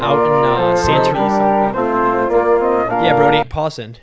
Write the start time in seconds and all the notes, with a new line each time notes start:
0.00 A#2 F4 A#4 D5
0.55 F3 A4 C5
0.86 D#4
1.12 G3 D4 G4 A#4
1.73 A3 C4 F4 C5
2.28 A#3 D5
2.58 C4 D#5
2.86 A#2 D4 A#4 F5